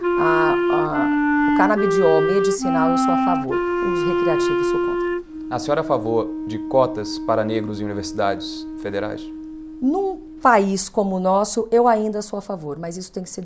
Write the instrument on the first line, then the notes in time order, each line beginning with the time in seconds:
clarinet
0.00 F4
0.89 D4
1.74 G4
2.58 C4
3.48 F4
5.21 D#4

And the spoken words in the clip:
A, a, o canabidiol medicinal eu sou a favor. O uso recreativo sou contra. A senhora é a favor de cotas para negros em universidades federais? Num país como o nosso, eu ainda sou a favor, mas isso tem que ser